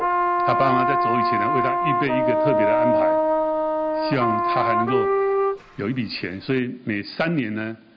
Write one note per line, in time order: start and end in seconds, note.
0.00 2.07 F4
2.07 4.16 D#4
4.19 4.86 F4
4.86 5.56 G4